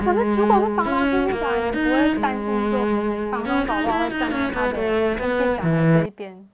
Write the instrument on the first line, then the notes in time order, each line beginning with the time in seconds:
cello
0.00 G#3
0.85 C#4
1.31 A#3
1.73 D#4
2.16 G#3
3.45 C#4
3.67 D#4
3.90 E4
4.10 D#4
4.31 C#4
4.53 B3
4.75 A3
5.18 B3
5.62 E3